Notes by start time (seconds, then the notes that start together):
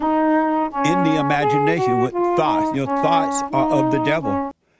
0.00 D#4
0.69 C#4
1.40 G#4
1.74 F#4
2.09 F4
2.41 D#4
2.82 C#4
3.49 D#4
4.18 C#4